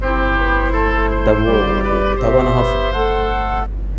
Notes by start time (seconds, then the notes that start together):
0.00 C4 E4 G4 C5
0.37 B3
0.72 A3 A4
1.11 C5
1.44 G3 G4 D5
1.84 B4
2.16 C4 C5
2.22 E5
2.55 B3
2.92 A3 A4 F#5